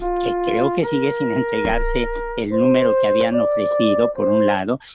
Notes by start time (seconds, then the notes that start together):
0.00 F4
0.81 A#4
2.50 C5
3.31 D5
4.15 C5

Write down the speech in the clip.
que creo que sigue sin entregarse el número que habían ofrecido, por un lado,